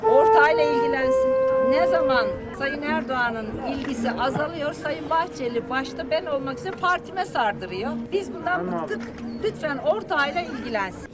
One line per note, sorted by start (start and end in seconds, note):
0.02 0.49 A4
0.49 0.97 A#4
0.98 2.42 C5
2.42 11.10 A#4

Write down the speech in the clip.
Ortayla ilgilensin. Ne zaman Sayın Erdoğan'ın ilgisi azalıyor, Sayın Bahçeli başta ben olmak üzere partime sardırıyor. Biz bundan bıktık. Lütfen ortayla ilgilensin.